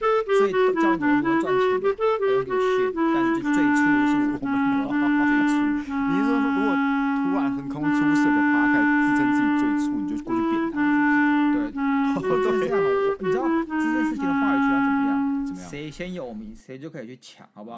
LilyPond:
\new Staff \with { instrumentName = "clarinet" } { \time 4/4 \tempo 4 = 123 a'8 g'8 fis'8 e'8 d'8 e'8 fis'8. g'16 | a'8 g'8 fis'4 e'4 d'4~ | d'4 cis'4 d'2 | cis'1 |
d'1~ | d'4 e'4 d'2 | cis'4 fis'4 g'4 fis'8 e'8 | dis'4 cis'2. | }